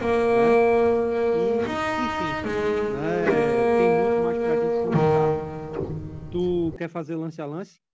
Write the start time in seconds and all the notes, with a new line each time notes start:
0.00 A#3
1.66 D#4
2.44 G#3
3.29 A#3
4.93 D#3